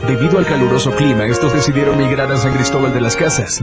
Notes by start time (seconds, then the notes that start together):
0.00 D#3 G4 A#4 D#5
0.20 F3 G#4
0.42 G3 A#4
0.85 G#3 G#4 C5
1.27 F4 A#4 C#5
1.33 A#3
1.68 C4 D#4 G#4 D#5
2.12 C#4 F5
2.97 A#3 A#4 G5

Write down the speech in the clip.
Debido al caluroso clima, estos decidieron migrar a San Cristóbal de las Casas.